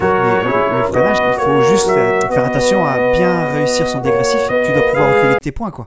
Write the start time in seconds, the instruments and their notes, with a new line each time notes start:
0.00 tuba F#3, trombone F#4, horn A#4, trumpet C#5
0.45 tuba C#4, trombone E4, horn G#4
0.70 horn A#4
0.92 tuba B3, trombone F#4, horn B4, trumpet D#5
1.37 tuba A#3, horn A#4, trumpet C#5
1.84 tuba F#3, trumpet E5
2.29 tuba B3, horn B4, trumpet D#5
4.03 tuba A#3, trumpet C#5, horn C#5
4.48 tuba B3, horn B4, trumpet D#5
4.73 tuba A#3
4.94 tuba G#3, trombone G#4, trumpet F5